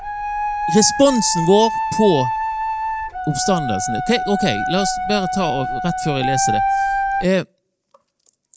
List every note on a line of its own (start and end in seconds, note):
0.00 1.03 G#5
1.04 3.11 A5
3.12 6.19 F#5
6.19 7.22 G5